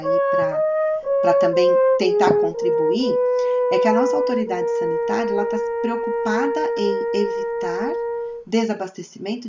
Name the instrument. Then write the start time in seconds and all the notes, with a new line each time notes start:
horn
0.02 C#5
0.51 D#5
1.03 C#5
1.52 C5
2.00 G#4
2.53 A#4
2.99 B4
4.46 A#4